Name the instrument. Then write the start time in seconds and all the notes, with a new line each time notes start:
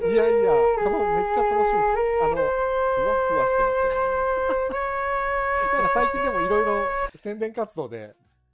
flute
0.00 A#4
0.77 G#4
1.95 A#4
2.35 C5
4.71 C#5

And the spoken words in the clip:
いやい。や、たの、めっちゃ楽しみです。あの、ふわふわしてますよ、毎日。なんか最近でもいろいろ宣伝活動で、